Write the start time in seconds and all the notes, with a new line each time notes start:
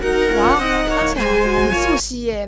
0.00 D#4 F#4 A#4 F#5
0.29 C#4 F4
0.57 C4 D#4 D#5
0.88 A#3 C#5
1.15 G#3 G#4 C5 G#5
1.44 F#4
1.70 A#3 F4 C#5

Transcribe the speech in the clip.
哇，搭起来很熟悉耶。